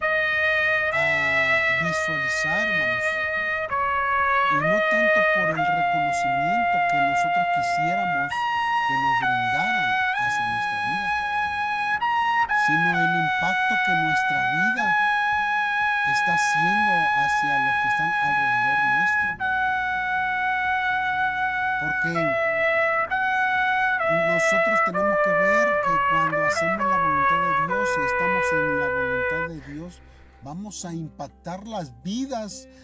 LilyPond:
\new Staff \with { instrumentName = "trumpet" } { \time 4/4 \tempo 4 = 65 dis''4 e''4 dis''2 | cis''4 dis''4 f''2~ | f''4 ais''4 fis''4 gis''4~ | gis''4 ais''8 gis''8 fis''2 |
gis''1~ | gis''4 fis''2. | e''4 fis''4 e''4 d''4 | cis''8 d''16 e''16 cis''4 b'2 | }